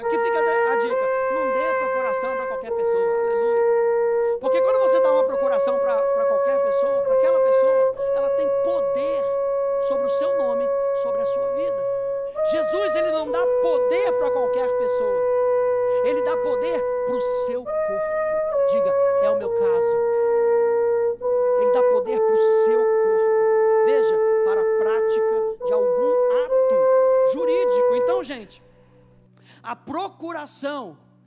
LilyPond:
\new Staff \with { instrumentName = "horn" } { \time 4/4 \tempo 4 = 68 ais'4 c''2 ais'4~ | ais'4 c''4 cis''2 | c''4 cis''2.~ | cis''2 dis''4 b'4~ |
b'1 | dis''4 cis''4 ais'2 | b'4 a'2.~ | a'4 b'4 c''4 b'4 | }